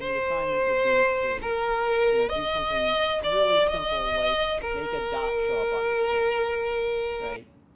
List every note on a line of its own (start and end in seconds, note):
0.00 1.38 C5
1.41 2.29 A#4
2.29 3.21 D#5
3.23 3.68 D5
3.68 4.60 D#5
4.61 7.36 A#4